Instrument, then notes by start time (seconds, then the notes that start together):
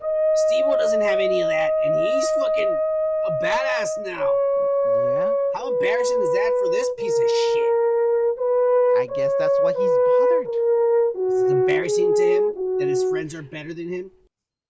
horn
0.00 D#5
4.16 C#5
5.59 B4
6.97 A#4
8.37 B4
9.08 C#5
9.74 B4
10.44 A#4
11.14 F#4
11.83 G#4
12.55 F#4